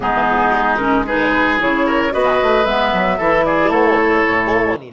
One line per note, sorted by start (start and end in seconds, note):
0.00 1.60 G#3
0.00 0.78 B3
0.00 1.06 D#4
0.00 0.77 G#4
0.77 1.04 C#4
0.77 1.03 A#4
1.06 1.59 D#4
1.06 1.86 G#4
1.06 1.60 B4
1.59 2.14 C#3
1.59 2.10 E4
1.59 2.12 C#5
1.86 2.12 A#4
2.10 2.40 B3
2.10 2.63 F#4
2.10 3.18 B4
2.10 2.65 D#5
2.42 2.65 A3
2.65 2.92 G#3
2.65 3.19 B3
2.65 3.44 E5
2.93 3.19 F#3
3.18 3.69 E3
3.18 4.76 E4
3.18 3.44 A4
3.44 3.70 G#4
3.44 3.71 D5
3.69 4.22 A3
3.69 4.76 A4
3.69 4.76 C#5
4.27 4.76 A2